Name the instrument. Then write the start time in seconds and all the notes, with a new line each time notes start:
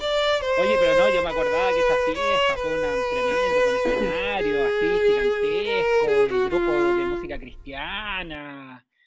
violin
0.00 D5
0.41 C5
1.29 B4
2.14 C#5
2.55 B4
4.37 G#4
5.65 A#4
6.07 G#4
6.30 F#4
6.50 F4